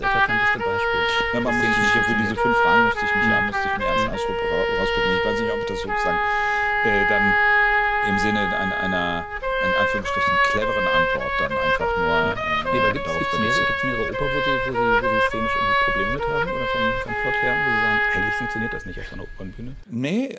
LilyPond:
\new Staff \with { instrumentName = "oboe" } { \time 4/4 \tempo 4 = 102 g'8 gis'8 ais'4. gis'4. | ais'4 gis'4 g'8 c''8 ais'4~ | ais'2 gis'2~ | gis'1 |
c''4 cis''4 c''4 cis''8 c''8 | ais'4 dis''8 c''8 cis''2 | c''4 ais'8 c''8 cis''4. ais'8 | c''4 gis'2. | }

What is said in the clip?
eklatanteste Beispiel? Ja, man musste sich ja für diese fünf Fragen musste ich mich mhm. ja musste ich mir als mhm. rauspicken. Ich weiß nicht, ob ich das sozusagen äh, dann im Sinne einer, einer in Anführungsstrichen cleveren Antwort dann einfach nur äh, nee, aber gibt's, darauf gibt's mehrere, gibt's mehrere Oper, wo Sie, wo, Sie, wo Sie szenisch irgendwie Probleme mit haben oder vom, vom Plot her, wo Sie sagen, eigentlich funktioniert das nicht auf so einer Opernbühne? Nee,